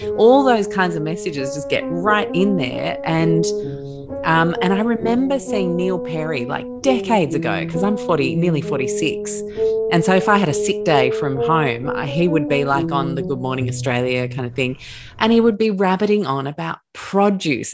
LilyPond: \new Staff \with { instrumentName = "tuba" } { \time 4/4 \tempo 4 = 132 gis2. cis'4 | c'8 ais8 c'4 cis'4 gis4 | cis4 cis'8 b8 ais4 fis4 | b2. g8 fis8 |
e4 b4 e4 gis4~ | gis4 a2 gis4 | a4 ais4 b8 cis'8 d'8 b8 | e4 fis4 b,2 | }